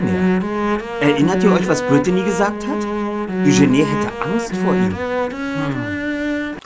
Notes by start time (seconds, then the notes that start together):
0.00 F#3
0.41 G#3
0.80 A#3
1.21 F#3
1.64 B3
2.05 A#3
2.46 G#3
3.28 F#3
3.68 G#3
4.08 A#3
4.51 F#3
4.91 B3
5.31 C#4
5.72 D4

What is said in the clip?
mehr. Erinnert ihr euch, was Brittany gesagt hat? Eugenie hätte Angst vor ihm. Hm.